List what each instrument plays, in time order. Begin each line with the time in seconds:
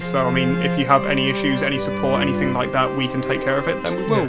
0.00 cello F3, viola G#4, violin C5 F5
0.85 cello G3, viola G4, violin D5
1.71 cello G2, violin B4
2.13 viola F4
2.56 cello C3, viola D#4, violin G4 C5
3.42 cello C4
3.83 violin A4